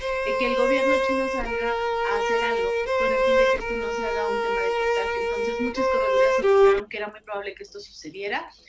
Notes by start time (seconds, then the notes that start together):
0.00 C5
1.44 A#4
2.86 C5
3.59 A#4
5.75 C5
6.42 G4